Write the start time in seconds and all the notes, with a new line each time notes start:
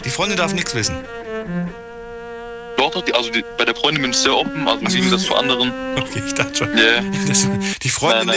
0.00 A#3
0.23 A3
0.39 G3
0.61 A#3
0.84 C4
1.04 A#3
1.25 A3
1.46 F3
1.69 A#3
3.98 C4
4.41 C#4
4.81 F#3
5.25 B3
5.66 C4
6.10 C#4
6.51 D4
6.95 G3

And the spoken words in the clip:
Die Freundin darf nichts wissen. Doch, doch, die, also die, bei der Freundin bin ich sehr offen, also im Gegensatz zu anderen. Okay, ich dachte schon. Ja. Das, die Freundin Nein, nein.